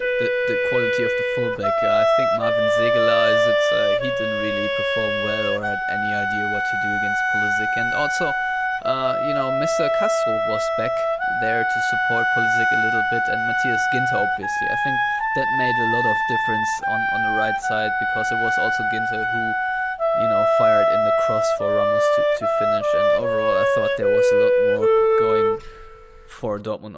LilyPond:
\new Staff \with { instrumentName = "clarinet" } { \time 4/4 \tempo 4 = 75 b'2 e''4 d''4~ | d''4 cis''2 fis''4~ | fis''2. e''4~ | e''2 fis''2~ |
fis''2 gis''4 a''4~ | a''4 g''4 fis''2~ | fis''4 e''2 d''4 | e''8 d''8 cis''4 b'4 a'4 | }